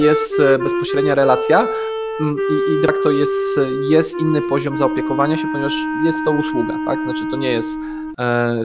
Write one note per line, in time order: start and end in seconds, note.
0.00 0.28 A4
0.29 0.57 G4
0.57 0.86 F4
0.86 1.15 G4
1.18 2.34 A4
2.34 4.09 G4
4.09 4.66 F4
4.66 8.14 D#4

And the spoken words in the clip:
jest bezpośrednia relacja, i, i de facto jest, jest inny poziom zaopiekowania się, ponieważ jest to usługa, tak? Znaczy to nie jest e,